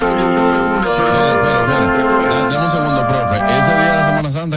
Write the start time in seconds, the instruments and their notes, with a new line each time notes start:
0.00 bassoon F3, clarinet C4, oboe F4, flute A4
0.82 bassoon A#3, clarinet A#3, flute D5
1.66 bassoon A3, clarinet C4, flute C5
2.51 bassoon G#3, clarinet A#3, flute D5
3.37 bassoon G3, oboe G4, flute E5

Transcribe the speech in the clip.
yo tuve una, pero Espera, espera, espera. Da- dame un segundo, profe. Ese día de la Semana Santa.